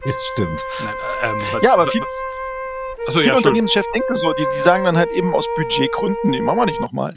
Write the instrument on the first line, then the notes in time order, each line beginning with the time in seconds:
flute
0.01 C5
2.97 A#4
3.97 C5
4.91 A#4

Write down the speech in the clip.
Stimmt. Nein, ähm, was, ja, aber viel, Achso, Viele ja, Unternehmenschefs denken so, die, die sagen dann halt eben aus Budgetgründen, nee, machen wir nicht nochmal.